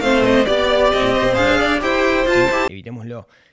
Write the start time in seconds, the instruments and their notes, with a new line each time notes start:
0.00 cello A3, viola C4, violin C5 F5
0.23 violin D#5
0.45 cello B3, viola G4, violin D5
0.91 cello C4, violin D#5
1.15 violin C5
1.33 cello D4, viola G#4, violin F5
1.58 violin D5
1.80 cello E4, viola G4, violin C5 G5
2.26 cello F4, viola F4, violin A5
2.51 cello E4, viola G4